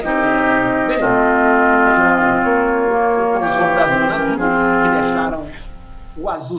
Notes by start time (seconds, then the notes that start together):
0.00 C4 D#4 G4 D#5
0.98 A3 C4 F4
1.96 F3
2.42 A#3 C#5
2.90 A#3
3.40 E3 G4
3.88 C4 C5
4.14 C#4 A#4
4.36 F3 C4 F4 G#4